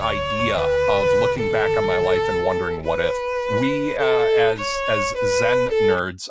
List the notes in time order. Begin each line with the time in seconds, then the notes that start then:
0.00 C#5
0.56 B4
1.37 A4
2.84 B4
3.98 A4
4.57 C#5
5.14 B4
5.69 A4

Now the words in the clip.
idea of looking back on my life and wondering what if. We, uh, as as Zen nerds,